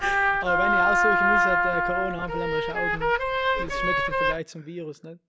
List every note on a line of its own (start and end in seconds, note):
0.00 0.45 G4
0.45 2.28 F4
2.28 2.74 A#4
2.74 2.97 G#4
2.99 3.19 A#4
3.19 3.65 C5
3.69 4.10 C#5
4.10 4.33 C5